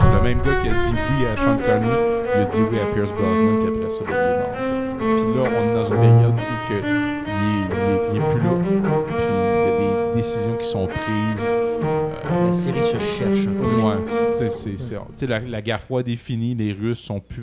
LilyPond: \new Staff \with { instrumentName = "double bass" } { \time 4/4 \tempo 4 = 132 fis4 fis'8 f'8 dis'4 cis'8 b8 | ais4 b8 a8 gis4 a4~ | a4 b4 c'4 a4 | ais4 ais,4 dis'4 d'4 |
dis'4 ais4 dis8 f8 g8 dis8 | ais1 | dis'4 ais4 dis4 f4 | ais8 gis8 g4 a4 ais4 | }